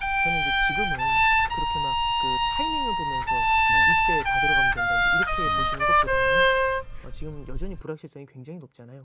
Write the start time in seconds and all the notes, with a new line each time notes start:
0.00 G5
0.98 A5
1.49 A#5
3.26 A5
4.25 G5
4.76 F5
5.26 D#5
5.79 D5
6.06 C5